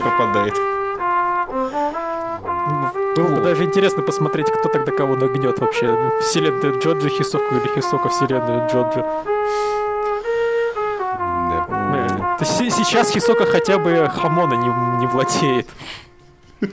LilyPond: \new Staff \with { instrumentName = "trombone" } { \time 4/4 \tempo 4 = 123 f'4 g'4 f'4 c'8 d'8 | e'4 f'4 g'2~ | g'4 a'4 g'4. a'16 ais'16 | a'4 g'2 gis'4 |
f'4 dis'2 gis'4~ | gis'4 ais'4 gis'8 fis'8 f'4 | fis'4 f'8 dis'8 f'8 gis'8 ais'4 | gis'8 fis'8 f'2. | }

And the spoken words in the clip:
пропадает. Было бы Вот. даже интересно посмотреть, кто тогда кого нагнет вообще. Вселенная Джоджи Хисоку или Хисока вселенную Джоджи. Да. Э, с- Сейчас Хисока хотя бы Хамона не, не владеет.